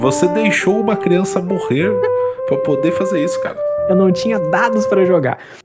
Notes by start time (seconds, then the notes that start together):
0.00 D4
0.58 G4
1.47 A4
1.79 B4
2.34 C5
3.55 D5
4.09 C5